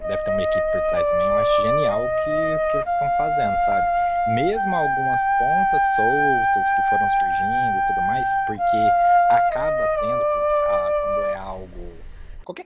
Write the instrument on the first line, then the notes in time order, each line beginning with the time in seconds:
flute
0.00 D#5
0.95 D5
1.89 D#5
2.84 F5
4.51 G5
8.56 F5
9.51 D#5
9.97 D5